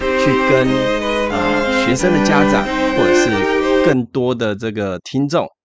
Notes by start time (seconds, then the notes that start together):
0.00 C4 D#4 G4 C5
0.63 G#3 C5 D#5
1.00 B4
1.29 D4 C5 F5
1.64 C4
1.97 G3 D4 B4 G5
2.64 C4 D#4 C5
2.95 D4 F4
3.30 D#4 G4 A#4
3.61 C5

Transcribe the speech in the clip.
去跟呃学生的家长或者是更多的这个听众